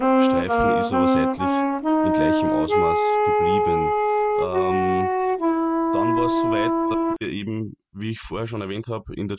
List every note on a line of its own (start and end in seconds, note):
0.00 0.44 C4
0.46 0.90 A#3
0.90 1.35 C4
1.36 1.80 C#4
1.81 2.67 D#4
2.67 4.46 G#4
4.49 5.37 F#4
5.37 7.16 E4